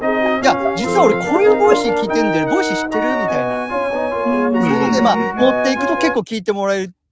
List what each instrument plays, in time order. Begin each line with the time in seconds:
0.00 tuba C4, trombone D#4, horn G#4, trumpet D#5
0.20 horn F#4
0.41 trombone C#4, tuba C#4, horn F4, trumpet F5
0.59 horn G4
0.82 tuba F3, trombone C4, horn A4
1.23 tuba A#3, trombone D4, horn A#4
1.43 tuba C4, trombone D#4
1.63 tuba D4, trombone F4
1.85 tuba A#3, trombone D4
2.06 trombone D#4, tuba D#4, trumpet G5
2.46 trumpet F#5
2.88 trombone F#4, horn D#5, trumpet A#5
3.09 tuba C#4
3.27 tuba B3, trumpet G#5
3.68 tuba C#4, trombone F4, horn C#5
3.92 tuba B3, trombone D#4
4.11 tuba A#3, trombone F4
4.31 tuba G#3
4.51 tuba F#3, trombone F#4, trumpet A#5
4.71 tuba G#3, horn B4
4.92 tuba F#3, horn C#5
5.12 horn A#4
5.36 tuba B3, horn D#5, trumpet G#5
5.75 tuba C#4, trombone F4, horn C#5
5.96 horn B4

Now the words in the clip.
や、実は俺こういうボイシー聞いてんで、ボイシー知ってるみたいな。うんそういうので、まあ、持っていくと結構聞いてもらえ